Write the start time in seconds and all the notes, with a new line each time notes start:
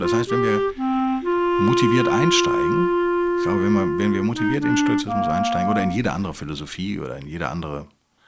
0.00 F4
0.26 G4
0.74 C4
1.22 F4
4.32 D#4
4.58 D4
5.05 A#3